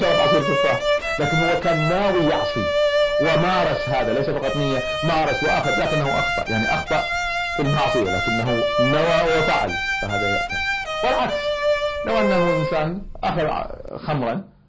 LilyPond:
\new Staff \with { instrumentName = "violin" } { \time 4/4 \tempo 4 = 149 d''4 cis''4 d''8 e''8 f''4 | e''4 d''2.~ | d''2. dis''4~ | dis''4 g''4 f''8 dis''8 f''4 |
g''4 f''2 dis''4 | f''4 d''4. dis''8 f''4 | g''4 f''4 g''4 dis''4 | d''2 c''2 | }